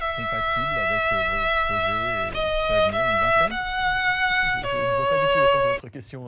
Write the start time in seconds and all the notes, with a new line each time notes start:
0.00 E5
2.34 D#5
2.92 E5
3.50 F#5
4.63 C#5